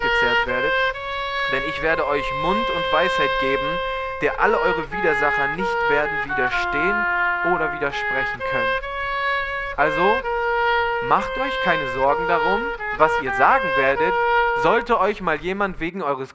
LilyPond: \new Staff \with { instrumentName = "oboe" } { \time 4/4 \tempo 4 = 129 ais'4 c''4 cis''2 | c''1~ | c''4. ais'4 gis'4. | ais'4 gis'8 fis'8 f'2~ |
f'4 gis'4 c''4 cis''4~ | cis''4 c''4 ais'2 | c''2 ais'4. gis'8 | ais'8 g'8 c''4 ais'2 | }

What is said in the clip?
gezerrt werdet, denn ich werde euch Mund und Weisheit geben, der alle eure Widersacher nicht werden widerstehen oder widersprechen können. Also macht euch keine Sorgen darum, was ihr sagen werdet, sollte euch mal jemand wegen eures